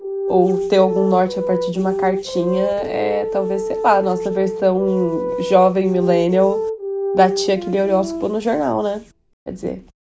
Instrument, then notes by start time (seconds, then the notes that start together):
horn
0.00 G4
0.73 A4
1.25 B4
1.73 G4
2.25 C5
2.76 A4
4.74 B4
5.77 G4
6.29 A4
6.78 G4
7.53 F4
7.83 E4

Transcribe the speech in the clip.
Ou ter algum norte a partir de uma cartinha é talvez, sei lá, a nossa versão jovem millennial da tia que lê horóscopo no jornal, né? Quer dizer,